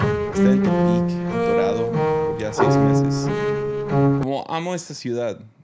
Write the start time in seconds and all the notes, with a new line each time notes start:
0.00 G#3
0.33 G3
0.65 F3
1.30 A#3
1.94 D#3
2.62 C#3
3.26 G#3
3.90 C#3